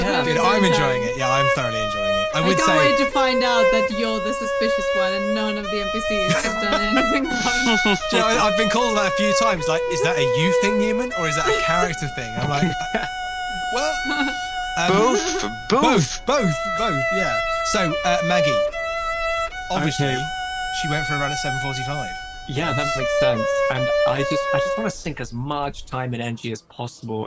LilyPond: \new Staff \with { instrumentName = "violin" } { \time 4/4 \tempo 4 = 77 b'4. cis''8 dis''4 cis''4 | c''4 cis''2~ cis''16 dis''8.~ | dis''16 e''4 fis''4 dis''4 cis''8.~ | cis''16 b'2 e''4 fis''8.~ |
fis''1~ | fis''4 e''2 d''4 | e''4 fis''2.~ | fis''4 e''8 d''8 cis''8 d''8 cis''4 | }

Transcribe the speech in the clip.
yeah. Good. good I'm enjoying it. Yeah, I'm thoroughly enjoying it. I I would can't say wait to find out that you're the suspicious one and none of the NPCs have done anything wrong. You know, I- I've been called that a few times. Like, is that a you thing, Newman, or is that a character thing? I'm like, uh, what? Um, Both, both. both, both, both. Yeah. So, uh, Maggie, obviously, Okay. she went for a run at 7:45. Yeah, Yes. that makes sense. And I just I just want to sink as much time and energy as possible